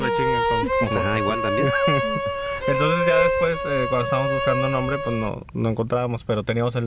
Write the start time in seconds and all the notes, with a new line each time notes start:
0.00 A#4
0.66 C5
0.86 C#5
2.60 C5
3.53 C#5